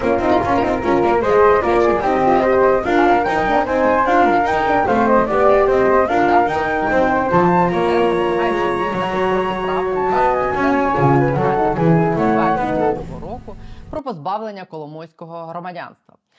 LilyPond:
<<
  \new Staff \with { instrumentName = "flute" } { \time 4/4 \tempo 4 = 148 ais'2. dis''4 | d''4 dis''2 f''4 | g''4 gis''4 f''4 g''4 | f''8 dis''8 d''4 dis''4 f''4 |
g''2 a''4 ais''4~ | ais''1~ | ais''8 a''4 gis''2~ gis''8 | fis''4 gis''4 fis''2 | }
  \new Staff \with { instrumentName = "flute" } { \time 4/4 f'2 ais'4 c''4 | ais'8 gis'8 g'4 c''4 ais'4~ | ais'4 c''4. ais'4. | c''4 d''4 c''4 ais'4~ |
ais'4 c''2 cis''4~ | cis''1~ | cis''4 dis''4 cis''4. b'8 | a'4 gis'4 cis''4 b'8 a'8 | }
  \new Staff \with { instrumentName = "horn" } { \time 4/4 cis'8 dis'8 f'8 dis'8 f'4 gis'4 | f'4 dis'8 f'8 g'4 f'4 | dis'8 d'8 dis'4 f'4 dis'8 d'8 | c'4 g'2 f'4 |
dis'2 f'2~ | f'2 fis'2~ | fis'2. f'4 | cis'8 dis'8 e'2 dis'4 | }
  \new Staff \with { instrumentName = "double bass" } { \time 4/4 ais8 c'8 cis'8 c'8 cis'8 ais8 gis4 | ais4 c'2 d'4 | dis'4 c'4 d'4 dis'4 | a4 b4 c'4 d'4 |
dis'4 c'4 f4 ais4~ | ais4 gis4 fis2~ | fis4 b4 cis'4 cis4 | fis4 e4 a4 b4 | }
>>